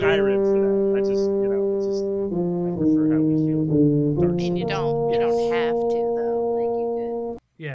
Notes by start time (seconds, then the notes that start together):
0.00 G3
2.30 F3
2.76 D#3
3.70 D3
4.17 F3
4.60 A#3